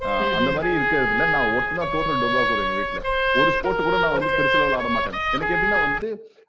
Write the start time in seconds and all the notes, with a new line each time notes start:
0.00 C5
0.61 G#4
1.80 C#5
3.03 C5
3.64 A#4
4.20 C5
4.78 C#5
5.12 D#5
5.41 G#4